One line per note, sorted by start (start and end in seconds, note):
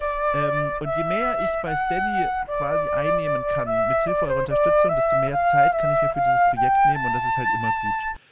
0.00 0.81 D5
0.83 1.64 E5
1.64 2.46 F#5
2.47 3.65 D5
3.65 4.06 E5
4.06 4.27 D5
4.28 4.48 C5
4.49 4.88 D5
4.88 5.29 E5
5.31 5.72 F5
5.72 6.13 E5
6.14 6.55 F5
6.56 6.93 G5
6.93 8.16 A5